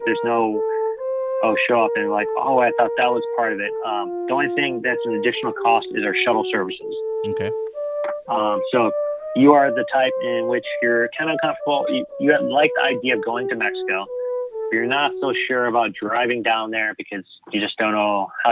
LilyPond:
\new Staff \with { instrumentName = "horn" } { \time 4/4 \tempo 4 = 124 ais'4 a'4 c''4. ais'8~ | ais'8 a'8 ais'2~ ais'8 a'8 | f'2 ais'4 a'8 g'8 | fis'2 a'2 |
d''4 c''4 d''4 dis''8 d''8~ | d''8 c''4. d''4 e''4 | d''4 cis''4 b'4 a'8 g'8 | fis'4 b'4 a'8 g'8 fis'4 | }